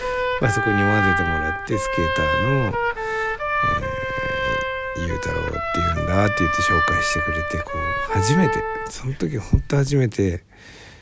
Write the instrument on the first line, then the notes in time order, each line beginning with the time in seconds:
oboe
0.00 B4
0.41 G4
1.71 C5
2.72 A#4
2.95 A4
3.38 D5
3.81 C5
5.08 B4
5.52 E5
5.95 D5
7.67 C#5
8.08 A4